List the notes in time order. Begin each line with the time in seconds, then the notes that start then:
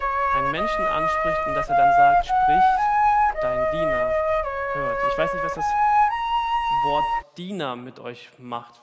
0.00 C#5
0.55 D#5
1.67 F5
2.27 F#5
2.76 G#5
3.34 D#5
4.43 C#5
5.57 G#5
6.09 A#5